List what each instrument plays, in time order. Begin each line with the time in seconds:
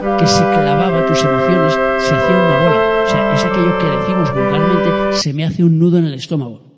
0.00 bassoon G3, clarinet G4, oboe B4, flute F5
0.87 bassoon C4, oboe C5, flute E5
2.19 bassoon B3
2.63 bassoon A3, clarinet A4
3.07 bassoon G3
3.49 bassoon F#3, flute D5
4.34 bassoon G3, clarinet G4, oboe B4